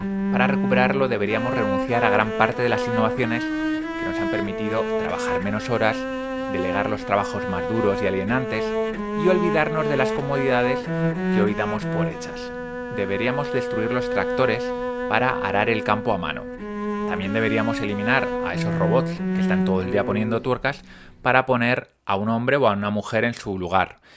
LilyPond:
\new Staff \with { instrumentName = "cello" } { \time 4/4 \tempo 4 = 94 g2 c'4 b8 a8 | b4 dis'4 e'4 a4 | b8 c'2~ c'8 b4~ | b4 a4 gis4 a4 |
b4 e8 fis8 gis8 e8 b4~ | b1~ | b2 gis4 cis'4 | b4 e4 fis4 b,4 | }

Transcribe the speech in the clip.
para recuperarlo deberíamos renunciar a gran parte de las innovaciones que nos han permitido trabajar menos horas, delegar los trabajos más duros y alienantes y olvidarnos de las comodidades que hoy damos por hechas. Deberíamos destruir los tractores para arar el campo a mano. También deberíamos eliminar a esos robots que están todo el día poniendo tuercas para poner a un hombre o a una mujer en su lugar